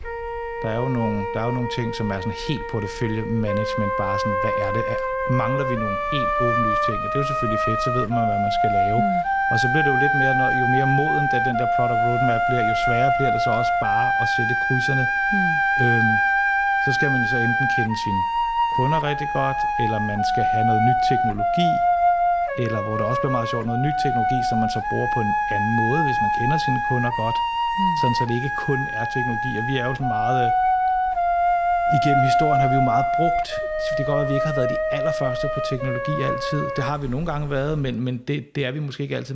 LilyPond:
\new Staff \with { instrumentName = "flute" } { \time 4/4 \tempo 4 = 52 ais'2. c''4~ | c''4 d''4 dis''4 f''4 | g''2 f''2 | g''2.~ g''8 ais''8~ |
ais''8 gis''4 fis''4 f''4 cis''8~ | cis''8 fis''4 gis''2 ais''8~ | ais''8 gis''4. fis''4 f''4~ | f''4 dis''2 cis''4 | }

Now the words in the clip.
der er jo nogle, der er jo nogle ting, som er sådan helt portefølje management, bare sådan, hvad er det? Er, mangler vi nogle helt åbenlyse ting? Og det er jo selvfølgelig fedt, så ved man, hvad man skal lave. Mm. Og så bliver det jo lidt mere, når, jo mere moden da den der product roadmap bliver, jo sværere bliver det så også bare at sætte krydserne. Mm. Øhm, så skal man jo så enten kende sine kunder rigtig godt, eller man skal have noget nyt teknologi, eller hvor det også bliver meget sjovt, noget nyt teknologi, som man så bruger på en anden måde, hvis man kender sine kunder godt. Mm. Sådan så det ikke kun er teknologi. Og vi er jo sådan meget... øh, Igennem historien har vi jo meget brugt, det kan godt være, at vi ikke har været de allerførste på teknologi altid. Det har vi nogle gange været, men, men det, det er vi måske ikke altid,